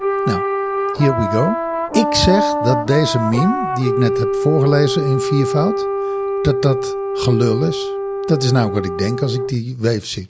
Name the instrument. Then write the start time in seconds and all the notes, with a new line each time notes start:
trombone
0.00 G4
0.99 E4
1.91 D4
2.85 E4
3.35 F#4
3.81 G4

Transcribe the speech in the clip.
Nou, here we go. Ik zeg dat deze meme, die ik net heb voorgelezen in viervoud, dat dat gelul is. Dat is nou wat ik denk als ik die weef zie.